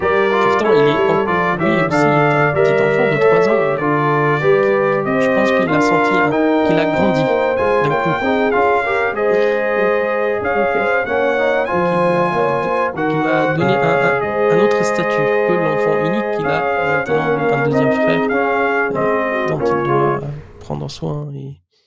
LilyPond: <<
  \new Staff \with { instrumentName = "trumpet" } { \time 4/4 \tempo 4 = 95 d''4 cis''4 d''8 e''8 f''4 | e''2 d''2 | dis''4 f''4 g''2 | gis''8 g''4 f''4 dis''4.~ |
dis''8 f''4 fis''4 gis''4.~ | gis''8 fis''4 f''4 dis''4.~ | dis''2 f''4 fis''8 f''8 | dis''4 f''4 dis''4 cis''4 | }
  \new Staff \with { instrumentName = "horn" } { \time 4/4 ais'4 a'4. cis''8 d''4~ | d''4 cis''4 a'4 b'4 | c''4 ais'2 c''4~ | c''8 cis''8 gis'4 ais'8 c''4.~ |
c''8 cis''8 c''8 cis''4 c''4 cis''8 | c''8 ais'8 c''8 cis''4 c''4.~ | c''2 cis''8 c''8 ais'4~ | ais'8 gis'2 fis'8 f'4 | }
  \new Staff \with { instrumentName = "trombone" } { \time 4/4 g'8 f'8 e'4 f'8 g'8 a'4 | ais'4 a'8 g'8 f'4 g'4~ | g'4 f'4 dis'2 | f'4 dis'8 f'8 g'8 gis'4.~ |
gis'4. cis'8 dis'8 f'4.~ | f'8 fis'4 gis'2~ gis'8~ | gis'2. cis'4 | dis'4 cis'4 c'4 cis'8 f'8 | }
  \new Staff \with { instrumentName = "tuba" } { \time 4/4 g4 a8 g8 f8 e8 d4 | g4 a4 d4 g4 | c'4 d'4 dis'8 d'8 c'8 ais8 | gis8 ais8 c'8 cis'4 gis4.~ |
gis8 cis'4 ais4 f4 ais8~ | ais8 dis4 cis4 gis4.~ | gis2 cis'4 ais4 | c'4 cis'4 gis4 ais8 gis8 | }
>>